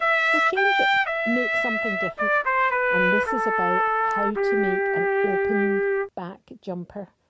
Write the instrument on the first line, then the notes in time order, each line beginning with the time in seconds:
trumpet
0.00 E5
0.55 G5
1.05 E5
2.17 D5
2.45 C5
2.71 B4
3.26 A4
4.35 G4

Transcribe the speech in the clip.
So change it, make something different. And this is about how to make an open back jumper